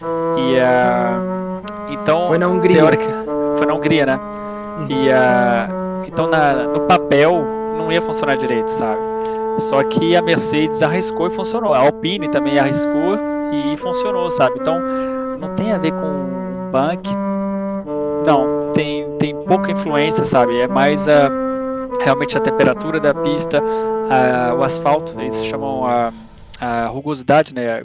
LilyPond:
\new Staff \with { instrumentName = "bassoon" } { \time 4/4 \tempo 4 = 74 e4 fis4 gis4 a4 | d4 gis4 a8 g8 fis8 e8 | d4 a2.~ | a2. d'4~ |
d'4 b4 c'4 fis4~ | fis4 g4 d2 | g8 a8 b8 g8 c'4 b8 a8 | gis8 e8 a4 e4 a,4 | }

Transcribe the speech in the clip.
E uh, então. Foi na Hungria. Teórica, foi na Hungria, né? Uhum. E uh, então na, no papel não ia funcionar direito, sabe? Só que a Mercedes arriscou e funcionou. A Alpine também arriscou e funcionou, sabe? Então não tem a ver com o bank. Não, tem, tem pouca influência, sabe? É mais a, realmente a temperatura da pista, a, o asfalto, eles chamam a, a rugosidade, né?